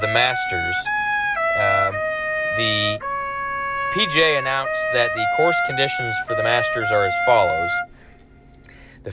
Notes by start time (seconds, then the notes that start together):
0.00 E5
0.28 F#5
0.84 G#5
1.35 E5
1.90 D#5
3.00 C#5
4.62 D#5
5.16 F5
5.69 F#5
6.27 D#5
6.80 F5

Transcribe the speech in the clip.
the Masters. Um, the PGA announced that the course conditions for the Masters are as follows. The